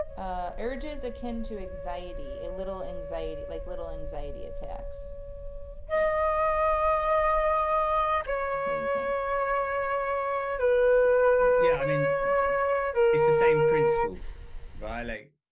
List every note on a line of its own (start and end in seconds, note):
0.00 5.88 C#5
5.88 8.24 D#5
8.26 10.59 C#5
10.59 11.76 B4
11.78 12.93 C#5
12.93 14.11 A#4